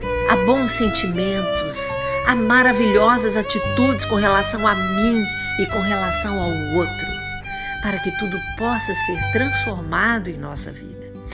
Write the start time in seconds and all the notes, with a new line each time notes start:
0.02 B4
0.54 E5
1.15 D5
1.75 C#5
2.30 B4
3.42 C#5
3.98 D#5
4.58 E5
5.12 F#5
5.69 E5
6.27 F#5
7.43 G5
8.58 A5
9.14 G5